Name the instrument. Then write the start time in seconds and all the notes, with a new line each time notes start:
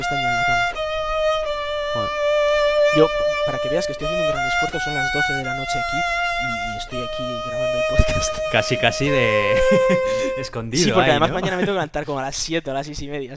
violin
0.00 F5
0.75 D#5
1.45 D5
4.00 D#5
4.34 F5
4.72 F#5
5.43 F5
6.91 D#5
9.06 C5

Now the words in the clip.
están ya en la cama. Yo, para que veas que estoy haciendo un gran esfuerzo, son las 12 de la noche aquí y, y estoy aquí grabando el podcast. Casi, casi de escondido. sí, porque ahí, además ¿no? mañana me tengo que levantar como a las 7 o a las 6 y media,